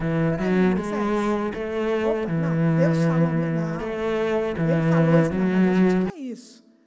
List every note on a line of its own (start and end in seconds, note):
0.00 0.38 E3
0.38 0.76 F#3
0.77 1.53 G#3
1.54 2.28 A3
2.28 3.79 E3
3.79 4.55 A3
4.57 5.30 E3
5.30 6.06 F#3